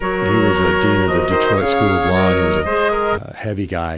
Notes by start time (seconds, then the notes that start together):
0.00 F#3 F#4 A#4 C#5
1.06 F3 D#5
1.29 D#3 C5
1.56 C#3 G#4 C#5 F5
2.09 F#3 A#4 D#5
2.65 G#3 G#4 C5
2.91 A#4